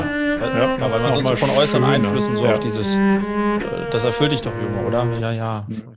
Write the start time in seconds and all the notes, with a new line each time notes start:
0.00 D4
0.41 C4
0.79 A#3
1.21 G#3
2.80 G3
3.20 G#3
3.63 A#3
4.43 A#2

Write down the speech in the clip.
Ja, weil, ja, weil man sonst so von äußeren schöner. Einflüssen so ja. auf dieses, äh, das erfüllt dich doch, Junge, oder? Ja, ja, mhm.